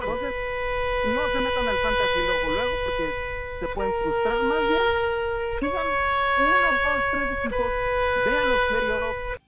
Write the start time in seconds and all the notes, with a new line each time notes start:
0.00 B4
3.78 A#4
5.61 C#5
7.50 B4